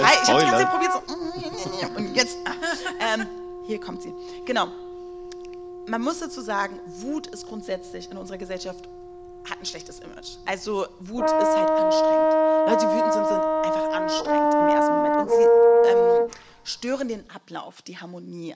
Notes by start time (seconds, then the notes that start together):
0.00 F#4
1.00 F4
11.19 D#4
14.25 D4
15.26 A#3